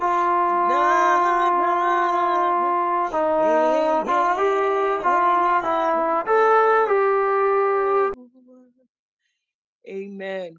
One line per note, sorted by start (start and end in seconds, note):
0.00 3.12 F4
3.12 4.05 D#4
4.07 4.37 F4
4.37 4.99 G4
5.03 5.63 F4
5.63 6.26 E4
6.26 6.87 A4
6.87 8.12 G4